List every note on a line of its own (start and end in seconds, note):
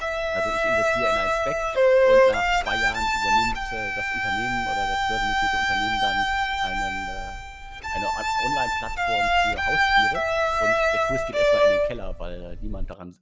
0.00 1.75 E5
1.75 2.33 C5
2.33 2.63 F5
2.65 2.94 G5
2.94 3.52 A5
3.55 7.81 G5
7.83 8.96 A5
8.96 9.55 F5
9.57 10.14 G5
10.14 11.32 E5
11.33 11.92 D5